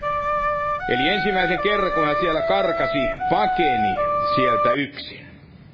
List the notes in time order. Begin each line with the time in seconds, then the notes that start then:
0.01 D5
0.79 F#5
1.57 D5
2.36 E5
3.18 F#5
3.96 D5